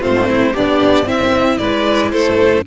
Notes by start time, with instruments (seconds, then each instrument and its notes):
0.00 cello A3, viola C4, violin F4 C5
0.28 violin E4
0.52 cello B3, violin D4 D5, viola G4
1.05 cello C4, violin C4 E5, viola E4
1.57 cello G#3, violin B4 D5
2.10 cello A3, violin A4 C5